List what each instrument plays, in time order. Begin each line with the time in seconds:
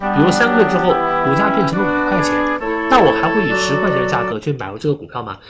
0.00 bassoon G3, clarinet B3, oboe D4, flute G4
0.44 bassoon F#3
0.87 bassoon E3, oboe E4
1.34 clarinet C#4
1.72 bassoon B3, clarinet D4, oboe F#4, flute D5
2.18 oboe G#4
2.59 bassoon A3, clarinet E4, oboe A4, flute C#5
3.47 bassoon F#3, clarinet F#4, flute D5